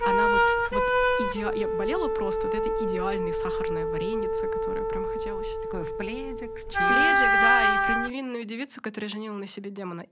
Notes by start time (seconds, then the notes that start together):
0.00 A#4
0.71 B4
1.35 A4
6.73 G4